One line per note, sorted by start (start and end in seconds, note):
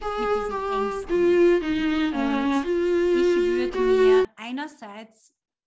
0.01 0.50 G#4
0.50 1.03 G4
1.09 1.61 F4
1.61 2.12 D#4
2.12 2.63 C#4
2.63 3.70 F4
3.74 4.25 F#4